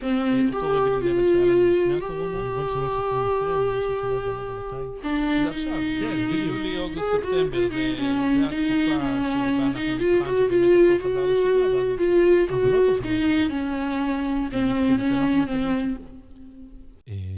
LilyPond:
\new Staff \with { instrumentName = "viola" } { \time 4/4 \tempo 4 = 120 c'4 g'4 f'2 | g'1~ | g'2 d'4 dis'4~ | dis'2 gis'8 fis'8 f'8 dis'8 |
cis'4 dis'4 cis'4. dis'8 | f'8 fis'8 f'4 fis'2 | f'4 fis'4 dis'4 cis'4~ | cis'4 c'4 cis'4 c'4 | }